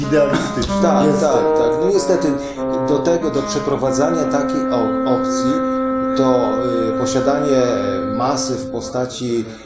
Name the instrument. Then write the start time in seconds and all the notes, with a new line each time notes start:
bassoon
0.01 G#3
0.67 G3
1.27 D#3
1.93 C#3
2.54 C3
3.19 G#3
3.82 C4